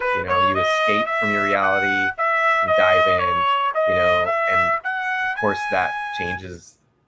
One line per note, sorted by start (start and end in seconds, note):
0.00 0.27 B4
0.28 0.54 C#5
0.54 1.05 D#5
1.05 1.59 E5
1.61 2.15 F#5
2.17 2.67 E5
2.67 3.19 D#5
3.19 3.72 C#5
3.74 4.25 D#5
4.25 4.79 E5
4.83 5.36 F#5
5.36 6.42 G#5